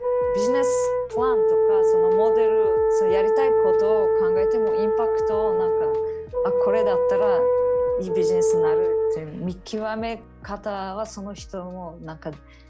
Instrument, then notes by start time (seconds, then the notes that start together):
horn
0.00 B4
1.11 A4
6.33 B4
8.07 A4